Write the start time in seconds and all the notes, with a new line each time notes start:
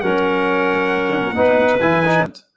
0.00 F#3 C#4 A#4 F#5
1.34 B3 D#4 B4
1.80 E3 E4 G#5
2.05 D#4